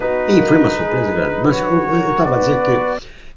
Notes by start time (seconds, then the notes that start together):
0.00 B3 D#4 F#4 B4
0.38 A#3
0.75 G#3 G#4
1.12 B4
1.49 F#3 F#4 C#5
1.89 A#4
2.24 B3 B4 D5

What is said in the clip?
E foi uma surpresa grande. Mas eu, estava a dizer que